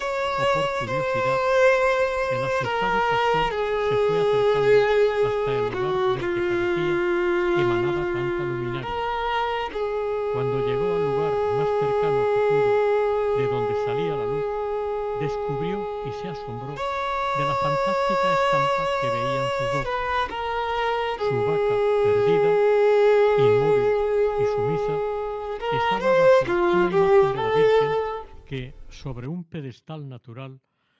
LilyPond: \new Staff \with { instrumentName = "violin" } { \time 4/4 \tempo 4 = 68 cis''4 c''2 ais'4 | gis'2~ gis'8 fis'8 f'4~ | f'2 ais'4 gis'4~ | gis'1~ |
gis'2. cis''4~ | cis''2~ cis''8 b'8 ais'4 | gis'1~ | gis'4 ais'8 c''8 f'8 g'8 a'4 | }